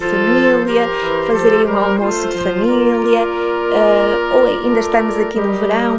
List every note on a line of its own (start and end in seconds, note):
0.00 0.98 F3
0.00 0.62 F4
0.00 0.66 A4
0.00 2.66 C5
0.66 1.98 G4
0.66 1.32 A#4
1.01 1.32 E3
1.32 1.65 F3
1.32 1.66 A4
1.66 2.00 G3
1.66 1.99 A#4
1.98 2.33 A3
1.98 5.32 F4
1.98 2.66 C5
2.33 2.66 F3
2.66 4.67 A#3
2.66 5.98 A#4
2.66 5.33 D5
4.67 5.33 A3
5.33 5.98 G3
5.33 5.98 G4
5.33 5.98 D#5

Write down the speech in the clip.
família, fazer aí um almoço de família. Uh, ou ainda estamos aqui no verão,